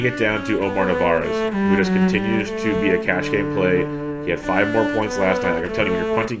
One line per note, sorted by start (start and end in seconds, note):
0.00 0.31 D4
0.31 0.62 C#4
0.62 1.22 B3
1.22 1.52 A3
1.52 1.82 G3
1.82 2.13 F#3
2.15 2.45 G3
2.45 3.05 A3
3.05 4.42 D3
4.42 5.03 D4
5.03 5.64 B3
5.67 6.28 A3